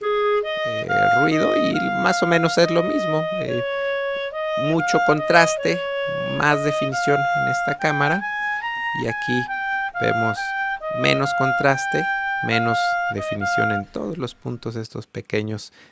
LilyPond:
\new Staff \with { instrumentName = "clarinet" } { \time 4/4 \tempo 4 = 139 gis'4 dis''4 f''4 dis''4 | f''2 dis''2 | cis''2 dis''4 f''4 | dis''4 cis''2 dis''4 |
f''2 g''4 gis''4 | ais''4 gis''4 g''4 f''4 | g''4 dis''4 f''4 g''4~ | g''4 f''4. dis''8 f''4 | }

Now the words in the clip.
eh, ruido y más o menos es lo mismo. Eh, mucho contraste, más definición en esta cámara y aquí vemos menos contraste, menos definición en todos los puntos estos pequeños